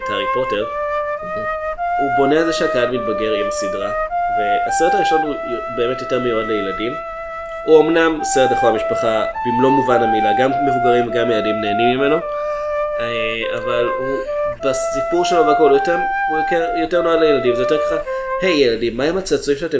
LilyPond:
\new Staff \with { instrumentName = "flute" } { \time 4/4 \tempo 4 = 103 c''4 d''4 dis''4 f''4 | dis''4 d''4. dis''8 f''4 | g''4 e''2.~ | e''2 g''4 e''4 |
a''4 g''4 f''4 e''4 | f''8 e''8 d''2 c''4~ | c''8 d''8 e''4 f''4 g''4~ | g''8 f''8 e''4 d''4 c''4 | }